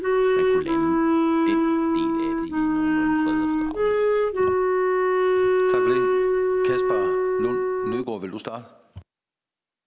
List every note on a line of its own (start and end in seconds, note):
0.00 0.62 F#4
0.64 2.48 E4
2.48 3.72 D#4
3.72 4.32 G#4
4.32 8.04 F#4